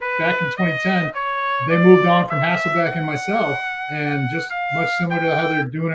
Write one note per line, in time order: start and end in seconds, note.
0.01 0.56 B4
0.56 1.13 D#5
1.14 1.69 C#5
1.69 2.25 D5
2.29 2.85 E5
2.85 4.49 F#5
4.49 5.06 F5
5.09 5.66 G5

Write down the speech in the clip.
back in 2010, they moved on from Hasselbeck and myself and just much similar to how they're doing